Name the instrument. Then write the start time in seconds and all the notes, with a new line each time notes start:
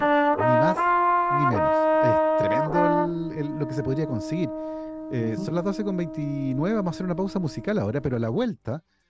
trombone
0.00 D4
0.38 D#4
0.76 F4
1.54 D#4
2.72 D4
3.07 D#4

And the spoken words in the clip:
Ni más ni menos. Es tremendo lo que se podría conseguir. Eh, son las 12.29, vamos a hacer una pausa musical ahora, pero a la vuelta